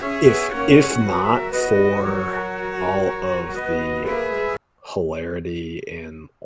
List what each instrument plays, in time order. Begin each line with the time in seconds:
0.00 double bass C#4, cello G#4, flute C#5, trumpet E5
0.24 double bass B3
0.50 double bass A#3, cello C#4, trumpet F#5
0.77 double bass G#3
1.00 double bass F#3, cello F#4, flute B4
1.24 flute A#4, trumpet E5
1.49 double bass B3, flute B4, trumpet D#5
2.03 double bass F#3, flute A#4, trumpet C#5
3.53 double bass B3, flute B4, trumpet D#5
4.07 double bass A#3, cello G#4, trumpet E5
4.30 double bass G#3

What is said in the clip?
if if not for all of the hilarity and